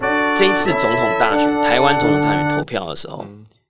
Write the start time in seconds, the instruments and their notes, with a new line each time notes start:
0.00 tuba D4, trombone F#4, horn A4, trumpet D5
0.65 tuba C#4, trombone E4, trumpet E5
1.30 tuba D4, trombone D4, trumpet F#5
2.00 tuba D3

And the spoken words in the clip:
这一次总统大选，台湾总统大选投票的时候，